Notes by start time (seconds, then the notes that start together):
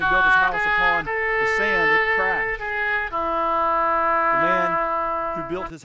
0.00 F#4
0.52 G#4
1.05 A4
2.59 G#4
3.11 E4